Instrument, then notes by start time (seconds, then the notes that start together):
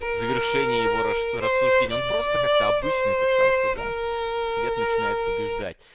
violin
0.00 A#4
1.40 C5
1.90 D5
2.82 C5
3.76 A#4